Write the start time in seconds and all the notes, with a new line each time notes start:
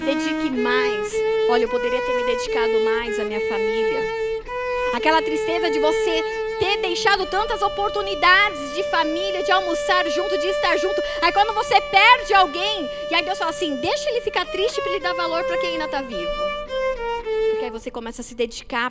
0.00 D#4
0.55 G#4
1.11 A4
1.65 B4
2.46 A4
3.05 G#4
3.30 A4
4.47 B4
4.98 A4
7.21 D5
14.44 D#5
14.72 C#5
15.00 C5
16.10 D5
16.68 C5
16.96 A#4
17.24 A4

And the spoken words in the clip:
dedique mais. Olha, eu poderia ter me dedicado mais à minha família. Aquela tristeza de você ter deixado tantas oportunidades de família, de almoçar junto, de estar junto. Aí quando você perde alguém, e aí Deus fala assim: deixa ele ficar triste para ele dar valor para quem ainda está vivo. Porque aí você começa a se dedicar